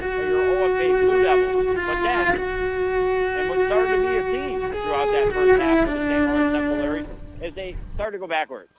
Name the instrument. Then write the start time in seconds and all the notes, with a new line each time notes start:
cello
0.00 F#4
1.75 F4
2.36 F#4
4.72 G#4
5.30 F#4
5.57 E4
5.86 D4